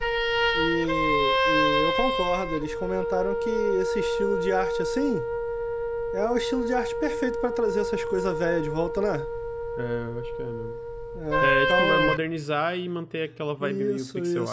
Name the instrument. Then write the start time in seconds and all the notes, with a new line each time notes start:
oboe
0.00 A#4
0.87 C5
2.60 A#4
11.30 C5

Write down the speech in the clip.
E, e eu concordo. Eles comentaram que esse estilo de arte assim é o estilo de arte perfeito pra trazer essas coisas velhas de volta, né? É, eu acho que é mesmo. É, É, então, tipo, modernizar e manter aquela vibe meio Isso, pixel isso.